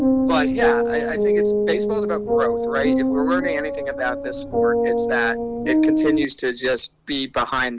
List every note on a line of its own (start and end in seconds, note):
0.00 0.57 C4
0.57 1.13 A#3
1.13 2.26 G#3
2.26 2.83 A#3
2.83 3.39 C4
3.39 4.52 C#4
4.53 5.64 A#3
5.64 6.21 D#4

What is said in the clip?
But yeah, I, I think it's baseball is about growth, right? If we're learning anything about this sport, it's that it continues to just be behind